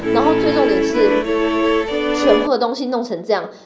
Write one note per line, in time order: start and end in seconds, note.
0.00 0.62 A2
0.00 0.94 C#4
0.00 1.25 E4
0.00 0.92 A4
0.66 1.89 A3
0.92 1.24 D4
0.92 1.23 B4
1.24 1.86 E4
1.24 2.19 A4
1.24 1.86 C#5
1.87 2.47 B3
1.87 2.47 D4
1.87 2.47 D5
2.20 2.47 G#4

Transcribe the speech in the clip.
然后最重点是，全部的东西弄成这样，